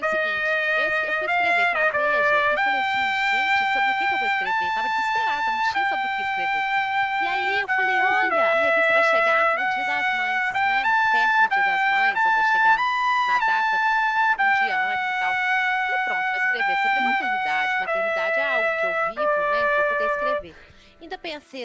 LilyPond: \new Staff \with { instrumentName = "trumpet" } { \time 4/4 \tempo 4 = 94 dis''2 f''8. dis''16 d''4 | g''2. a''4~ | a''4 g''2. | fis''4 e''2 fis''4~ |
fis''8 g''8 a''4 g''4 a''4 | b''4 a''4. g''8 fis''4~ | fis''2 g''4 fis''4 | e''2 d''2 | }